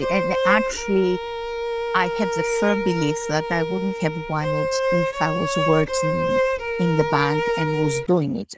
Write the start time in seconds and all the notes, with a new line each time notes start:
0.00 C5
0.75 A#4
4.41 C5
5.13 C#5
5.87 C5
6.58 A#4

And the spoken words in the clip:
And actually, I have the firm belief that I wouldn't have won it if I was working in the bank and was doing it.